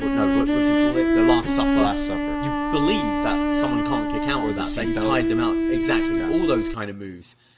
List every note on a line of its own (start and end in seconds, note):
0.00 0.46 C#4
0.46 0.93 D4
0.93 1.42 E4
1.45 1.89 C#4
1.89 4.79 D4
4.82 6.74 E4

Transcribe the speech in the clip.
Or no, what was he call it? The Last Supper. Last Supper. You believe that someone can't kick out Or of that, that you've tied them out. Exactly. All those kind of moves.